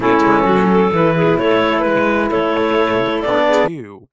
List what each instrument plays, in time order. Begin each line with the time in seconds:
0.00 cello A3, saxophone C#4, clarinet E4 A4
0.20 cello G#3
0.43 cello F#3, clarinet F#4
0.70 clarinet A4
0.92 cello E3, saxophone E4, clarinet B4
1.15 clarinet G#4
1.38 cello A3, clarinet A4 C#5
1.80 cello G#3, clarinet B4
1.86 clarinet B4
2.29 cello A3, clarinet A4 C#5
3.21 cello B3, saxophone D4, clarinet D5
3.48 clarinet G#4